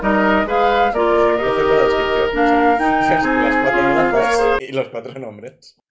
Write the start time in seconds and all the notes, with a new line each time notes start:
0.00 G3 D#4 A#4 D#5
0.45 G#3 G#4 B4 F5
0.92 A#3 F4 A#4 D5
1.37 G4 D#5
1.44 D#3
2.32 A#3 D4 F5
2.78 D#4 G5
3.21 C4 G#4 G#5
3.65 F4 F5
3.73 C#4
3.95 C4
4.10 A#3 A#4 C#5
4.37 G#4 C5